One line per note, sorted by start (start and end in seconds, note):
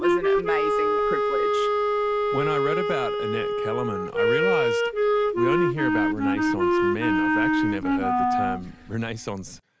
0.00 0.20 F4
0.20 0.41 G4
0.43 4.10 G#4
4.14 4.93 A#4
4.93 5.33 G#4
5.33 5.73 F4
5.73 6.14 D#4
6.15 6.35 C#4
6.35 6.55 D#4
6.56 6.96 F4
6.96 7.78 D#4
7.79 7.98 C#4
7.98 8.59 B3